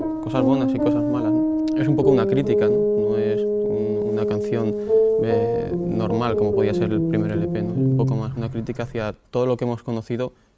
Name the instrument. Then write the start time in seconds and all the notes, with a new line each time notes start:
tuba
0.00 D#4
0.36 C4
0.78 D4
1.17 D#4
2.01 G3
2.42 G#3
4.87 A3
5.28 A#3
5.70 F3
6.08 A#3
6.30 G#3
6.51 G3
6.71 F3
6.90 E3
7.33 F3
7.73 C3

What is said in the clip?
cosas buenas y cosas malas, ¿no? Es un poco una crítica, ¿no? No es un- una canción eh, normal como podía ser el primer LP, ¿no? Es un poco más una crítica hacia todo lo que hemos conocido